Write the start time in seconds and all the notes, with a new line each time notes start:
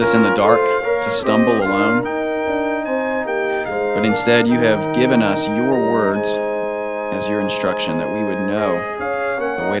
0.00 A#3 C#4 F4 A#4
0.37 A3 F4 C5 F5
0.80 A#3 A#4 C#5
1.21 C4 G4 C5 D#5
1.61 D4 F4 A#4 F5
2.03 D#4 G5
2.46 D4
2.84 C4 C5 G#5
3.24 A#3 G4 G5
3.65 G#3 C5 F5
4.08 A#3 D4 A#4
4.48 D#3 D#4 G5
5.33 D#4
5.72 G3 A#5
6.12 G#3 C5 G#5
8.56 G#4 D#5
8.97 C#4 C#5 F5
9.38 A#3 C#4 F#5
9.59 D#4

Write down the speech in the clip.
us in the dark to stumble alone, but instead you have given us your words as your instruction that we would know the way